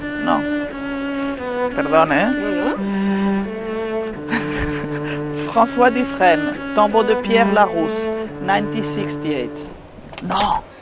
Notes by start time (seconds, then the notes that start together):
0.00 D4
0.71 C#4
1.38 B3
1.71 C#4
2.09 D4
2.75 G3
3.44 A3
4.15 D3
5.53 C#4
6.20 D4
6.57 C#4
6.90 B3
7.24 G3
7.58 A3
8.28 D3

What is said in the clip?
No. Perdón, ¿eh? No, no. François Dufresne, Tombeau de Pierre Larousse, 1968. No.